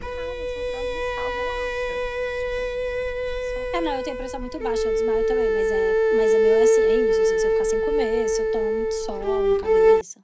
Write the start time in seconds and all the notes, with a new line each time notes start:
0.01 B4
4.60 A4
9.23 G4
9.64 A4